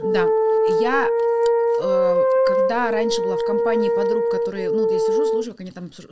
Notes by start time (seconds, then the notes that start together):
0.00 A4
0.90 A#4
1.81 C5
2.72 A#4
4.55 A4